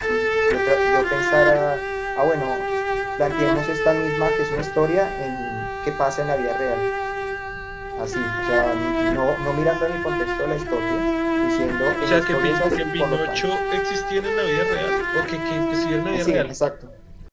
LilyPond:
\new Staff \with { instrumentName = "cello" } { \time 4/4 \tempo 4 = 118 a'4 g'4 f'4 g'4~ | g'2~ g'8 e'8 a'4~ | a'4 g'2.~ | g'1 |
f'4 e'4 f'2~ | f'4 e'2 f'8 e'8 | f'4 g'2. | a'4 g'8 f'8 e'2 | }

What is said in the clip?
yo, yo pensara, ah, bueno, planteemos esta misma, que es una historia en qué pasa en la vida real. Así, o sea, no, no mirando en el contexto de la historia, diciendo... O sea, que, que Pinocho existiera en la vida real o que, que, que en la vida sí, real. Exacto.